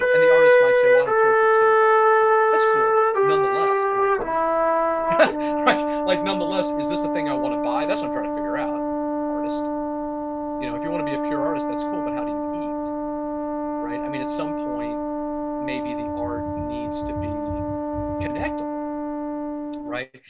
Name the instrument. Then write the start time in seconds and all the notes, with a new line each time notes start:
trombone
0.00 B4
1.06 A4
3.14 G4
4.20 E4
5.27 D4